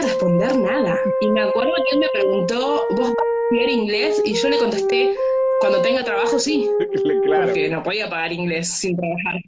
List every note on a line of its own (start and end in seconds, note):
0.00 2.56 C5
2.56 3.85 A#4
3.89 4.31 G#4
4.31 4.73 A#4
4.73 5.15 G4
5.15 6.01 C5
6.02 6.45 A#4
6.46 6.88 G#4
6.88 7.73 G4